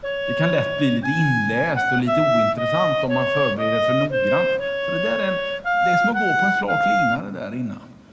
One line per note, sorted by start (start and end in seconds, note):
0.02 1.02 C#5
1.02 1.75 G#5
1.75 2.01 F#5
2.06 2.56 E5
2.56 3.07 D#5
3.07 3.57 C#5
3.57 4.08 D#5
4.10 4.59 C5
4.59 5.61 C#5
5.64 6.13 F5
6.13 6.64 F#5
6.67 7.18 F5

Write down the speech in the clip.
Det kan lätt bli lite inläst och lite ointressant om man förbereder för noggrant. Så det, där är, en, det är som att gå på en slak lina det där innan.